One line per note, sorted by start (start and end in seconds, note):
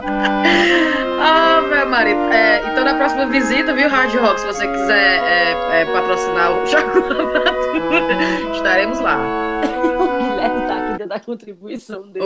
0.00 0.66 G3
0.00 0.65 D4
0.00 0.65 B4
0.00 0.66 G5
0.66 1.95 C4
0.66 0.99 D#4
0.66 1.97 C5
0.66 1.95 D#5
1.01 1.31 F4
1.31 1.95 G4
1.95 2.59 D4
1.95 2.58 F4
1.95 3.26 A#4
1.95 2.59 F5
2.58 3.87 D#4
2.58 3.24 D#4
2.58 3.27 G5
3.27 3.90 C4
3.27 3.88 G#4
3.27 4.53 G#5
3.88 4.54 G#3
3.88 5.83 G#4
3.88 4.53 C5
4.53 5.18 C#4
4.53 7.12 C#5
4.53 5.82 F5
5.18 5.82 B3
5.82 7.12 A#3
5.82 7.76 F#4
5.82 7.11 F#5
7.11 7.76 B3
7.11 9.05 B4
7.11 7.75 D#5
7.75 8.08 E3
7.75 10.03 E4
7.75 8.39 G#5
8.08 8.41 F#3
8.42 9.06 G#3
8.42 9.08 E5
9.05 9.72 A3
9.05 9.70 C#5
9.05 10.98 F#5
9.71 10.36 B3
9.71 10.68 B4
10.04 10.33 C#4
10.33 10.98 B2
10.33 10.98 D#4
10.68 10.98 A4